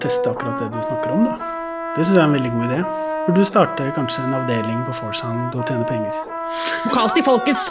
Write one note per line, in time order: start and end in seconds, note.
0.00 0.35 B3
0.38 0.71 C#4
0.71 1.38 D#4
1.38 2.78 E4
2.81 3.51 D#4
3.52 5.57 E4
5.57 6.26 D#4
6.27 6.97 E4
6.97 7.67 F#4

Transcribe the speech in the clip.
teste akkurat det du snakker om. Da. Det syns jeg er en veldig god idé. Burde du starte kanskje en avdeling på Forsound og tjene penger? Vokal til folkets